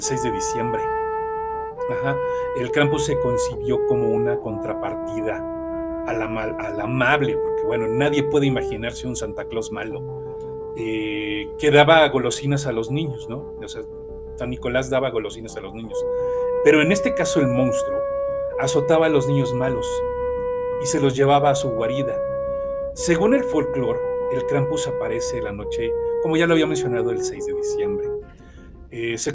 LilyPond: \new Staff \with { instrumentName = "horn" } { \time 4/4 \tempo 4 = 68 a'2 b'4 a'8 b'8 | gis'4 e'2. | a'4. g'8 a'2~ | a'1~ |
a'2 b'4 cis''4~ | cis''4 b'2. | cis''2 b'2~ | b'4 ais'4 fis'4 gis'4 | }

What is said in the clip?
6 de diciembre. El Krampus se concibió como una contrapartida al, ama- amable, porque bueno, nadie puede imaginarse un Santa Claus malo, eh, que daba golosinas a los niños, ¿no? O sea, San Nicolás daba golosinas a los niños. Pero en este caso el monstruo azotaba a los niños malos y se los llevaba a su guarida. Según el folclore, el Krampus aparece la noche, como ya lo había mencionado, el 6 de diciembre. Eh, se